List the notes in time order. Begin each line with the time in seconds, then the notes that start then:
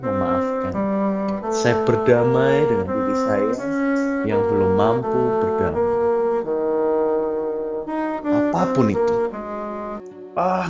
0.02 C4
0.72 G3
1.41 A3
2.14 A#3
2.86 C4
3.57 C#4
4.30 A#3
5.01 A3
5.73 A#3
6.43 D#3
7.86 D#4
8.23 D4
8.56 C4
8.93 A#3
9.31 G#3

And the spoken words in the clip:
memaafkan. Saya berdamai dengan diri saya yang belum mampu berdamai. Apa pun itu. Ah,